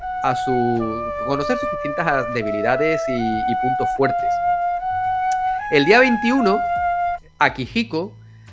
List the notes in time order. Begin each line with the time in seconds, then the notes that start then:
0.00 F#5
0.79 D5
2.39 E5
3.18 F#5
3.99 F5
4.79 F#5
5.58 G#5
6.37 F5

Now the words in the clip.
a su conocer sus distintas debilidades y, y puntos fuertes. El día 21, Akihiko,